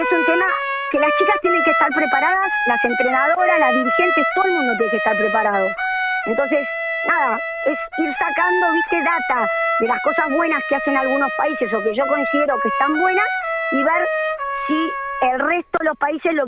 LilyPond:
\new Staff \with { instrumentName = "trumpet" } { \time 4/4 \tempo 4 = 125 b'4 cis''4 d''4 e''4 | fis''4 gis''4 fis''8 e''8 dis''4 | e''4 fis''4 dis''4. e''8 | fis''4 e''2.~ |
e''8 fis''8 gis''8 a''4 gis''8 fis''8 e''8~ | e''8 fis''8 e''8 dis''2~ dis''8~ | dis''4 e''4 cis''4 fis''4 | e''4 dis''4 cis''2 | }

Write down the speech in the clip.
es un tema que las chicas tienen que estar preparadas, las entrenadoras, las dirigentes, todo el mundo tiene que estar preparado. Entonces, nada, es ir sacando, viste, data de las cosas buenas que hacen algunos países o que yo considero que están buenas y ver si el resto de los países lo